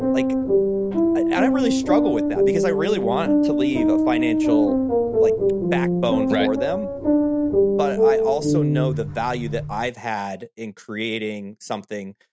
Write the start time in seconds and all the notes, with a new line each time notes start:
0.00 C4
0.48 G3
0.93 E4
1.36 C4
1.86 D4
2.34 G3
3.25 D4
3.74 D#4
4.43 D4
4.66 C4
4.88 A#3
5.13 A3
5.39 G3
5.61 F3
6.08 C4
6.55 C#4
7.04 D4
7.52 G3
7.96 A3
8.42 D3